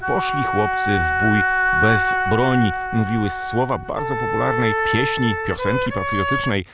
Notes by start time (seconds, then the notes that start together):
0.00 F#4
3.96 A4
5.58 B4
5.90 C#5